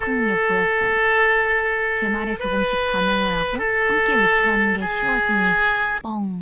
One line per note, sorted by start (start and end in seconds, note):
0.00 2.39 A4
2.39 3.58 B4
3.58 4.78 A4
4.80 6.00 G#4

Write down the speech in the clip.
크는 게 보였어요. 제 말에 조금씩 반응을 하고 함께 외출하는 게 쉬워지니 뻥